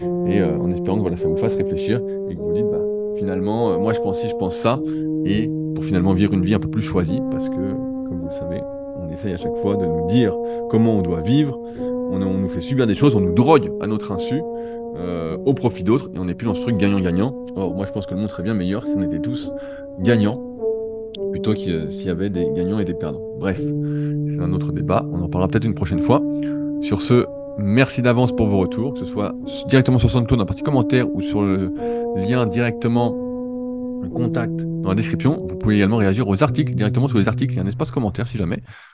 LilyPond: \new Staff \with { instrumentName = "tuba" } { \time 4/4 \tempo 4 = 51 f4 g4 gis4 ais4 | dis2 c'4 cis'4 | ais2 b4 gis4 | ais4 fis4 b4 cis'4 |
d'8 cis'8 b8 a8 g4 a4 | d2 d'4 cis'4 | b4 cis'4 d'4 ais4 | b4 e4 fis4 b,4 | }